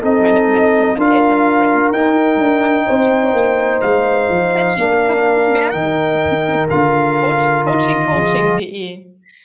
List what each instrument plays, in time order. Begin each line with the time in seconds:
0.00 tuba C4, trombone D#4, horn A4, trumpet D#5
0.96 tuba D4, trombone F4, horn A#4, trumpet F5
1.91 tuba D#4, trombone D#4, trumpet G5
2.38 tuba D4
2.86 tuba C4, horn C5
3.32 tuba A#3
3.81 tuba G#3, trumpet F5
4.29 tuba F3
4.78 tuba A#3, trombone D4, horn A#4
5.70 tuba D#3, trombone D#4, trumpet G5
6.69 tuba D3, trombone F4, trumpet F5
7.64 tuba D#3, trumpet D#5
8.12 tuba F3, horn G#4